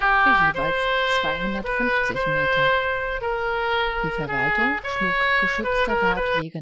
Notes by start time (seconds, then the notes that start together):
0.00 G4
0.54 C5
1.64 B4
2.14 C5
3.21 A#4
4.27 G#4
4.83 C#5
5.63 B4
5.88 A#4
6.16 B4